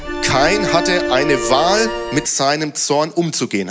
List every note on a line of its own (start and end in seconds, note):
0.00 1.13 D4
0.00 2.22 D5
0.00 1.15 A5
0.06 2.26 F4
1.13 2.25 A#3
1.13 2.26 A#5